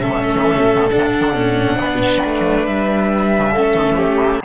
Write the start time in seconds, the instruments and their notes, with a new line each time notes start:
0.00 cello A3, viola C#4, violin A4 E5
0.90 viola D4, cello D4, violin F#5
1.33 cello C#4
1.78 cello B3, violin B4
2.24 cello A3
2.66 cello G3, violin E5
3.52 cello A3, viola C#4, violin A4
3.96 violin G4